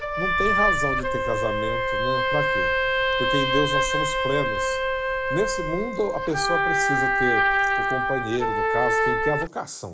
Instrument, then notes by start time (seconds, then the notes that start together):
oboe
0.00 D5
1.02 C5
6.33 G4
8.39 A4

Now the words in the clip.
não tem razão de ter casamento, né? Para quê? porque em Deus nós somos plenos. Nesse mundo, a pessoa precisa ter o companheiro, no caso, quem tem a vocação